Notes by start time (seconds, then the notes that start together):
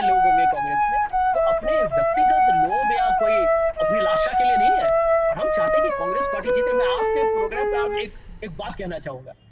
0.00 F#5
0.54 G#5
1.11 F#5
1.34 E5
1.62 D#5
1.90 E5
2.14 F#5
2.69 G#5
2.96 F#5
3.19 E5
3.76 D#5
4.30 F#5
4.81 E5
5.38 D#5
5.89 C#5
6.44 B4
6.96 A4
7.52 G#4